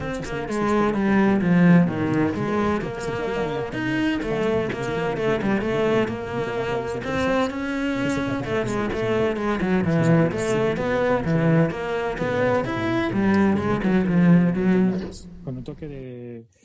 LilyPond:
\new Staff \with { instrumentName = "cello" } { \time 4/4 \tempo 4 = 128 c'8 ais8 gis4 g4 f4 | dis4 gis4 ais2 | dis'4 a4 ais4 a8 g8 | a4 ais2 c'4 |
cis'2 a8 gis8 a4 | gis8 fis8 e4 a4 b4 | e4 ais4 b4 e'4 | g4 gis8 fis8 f4 fis4 | }